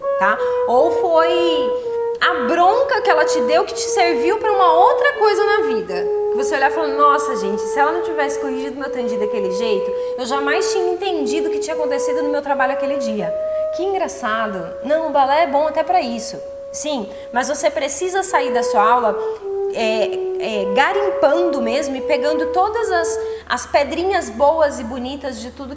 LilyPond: \new Staff \with { instrumentName = "horn" } { \time 4/4 \tempo 4 = 82 cis''8 b'8 ais'8 b'4 ais'8 b'8 cis''8 | b'4 ais'4 b'4 a'4 | gis'4 a'2. | b'2 a'4 gis'4 |
b'4 cis''4 dis''4 cis''4~ | cis''1~ | cis''4 b'4 a'8 g'8 fis'4 | b'8 cis''4. b'4 a'4 | }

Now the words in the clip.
tá? Ou foi a bronca que ela te deu que te serviu para uma outra coisa na vida que você olhar e falar, nossa gente, se ela não tivesse corrigido meu tandi daquele jeito, eu jamais tinha entendido o que tinha acontecido no meu trabalho aquele dia. Que engraçado. Não, o balé é bom até para isso. Sim, mas você precisa sair da sua aula é, é, garimpando mesmo e pegando todas as, as pedrinhas boas e bonitas de tudo